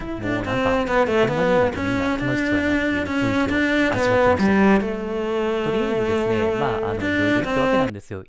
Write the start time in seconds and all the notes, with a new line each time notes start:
0.00 E4
0.22 D4
0.45 C4
0.87 B3
1.07 A3
1.28 B3
1.75 C#4
2.19 D4
3.06 C#4
3.49 D4
3.93 B3
4.38 G3
4.81 A3
7.00 D4
7.44 C4